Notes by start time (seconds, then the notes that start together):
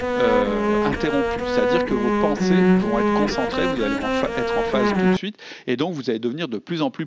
0.00 B3
0.45 G#3
0.95 A#3
1.39 B3
1.89 G#3
2.39 F#3
2.81 G#3
3.29 A#3
3.52 C4
3.79 C#4
4.01 C4
4.25 A#3
4.72 G#3
4.95 F#3